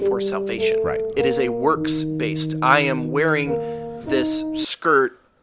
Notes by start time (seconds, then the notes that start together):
0.00 G3
0.57 A3
1.17 A#3
1.73 D#3
3.46 A#3
4.06 D#4